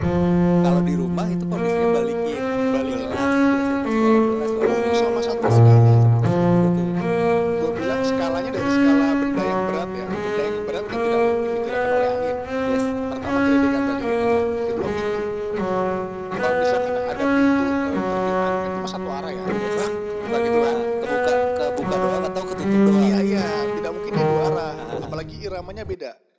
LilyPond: \new Staff \with { instrumentName = "double bass" } { \time 4/4 \tempo 4 = 77 f2 ais4 c'4 | cis'4 a4 ais4 ais,4 | f4 ais4 c'4 cis'4 | fis4 gis4 ais4 b4 |
c'4 cis'4 ais4 gis4 | fis4 b4 cis'4 fis4~ | fis4 gis4 ais4 b4 | fis4 g4 gis4 dis4 | }